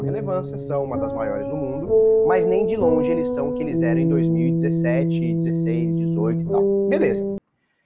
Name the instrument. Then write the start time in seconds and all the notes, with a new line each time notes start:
tuba
0.00 C#3
0.93 C#4
1.87 A3
2.79 B3
3.69 E3
6.48 G3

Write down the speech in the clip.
relevância, são uma das maiores do mundo, mas nem de longe eles são o que eles eram em 2017, 16, 18 e tal. Beleza.